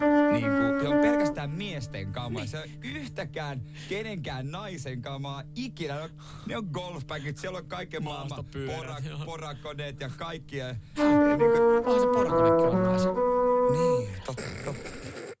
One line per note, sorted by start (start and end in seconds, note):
0.00 0.40 D4
0.40 0.84 C#4
0.89 1.32 D4
1.32 10.96 D3
10.96 11.38 D4
11.38 11.82 A#3
11.82 12.26 B3
12.27 12.71 E3
12.71 13.13 F#3
13.13 14.00 B3